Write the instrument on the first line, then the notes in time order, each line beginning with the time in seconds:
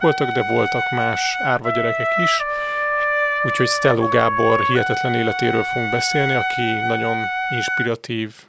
trumpet
0.00 F#5
1.64 E5
2.39 D5
3.99 C#5
4.74 F#5